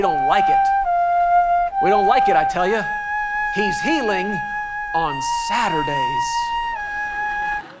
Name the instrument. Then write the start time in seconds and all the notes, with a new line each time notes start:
flute
0.00 G5
0.85 F5
1.70 G5
2.54 G#5
5.07 A#5
6.75 G#5